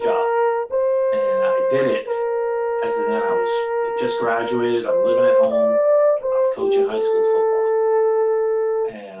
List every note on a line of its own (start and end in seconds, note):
0.00 0.69 A#4
0.70 2.06 C5
2.06 4.82 A#4
4.84 5.50 C5
5.50 6.19 D5
6.21 6.55 C5
6.57 6.89 G4
6.89 8.93 A4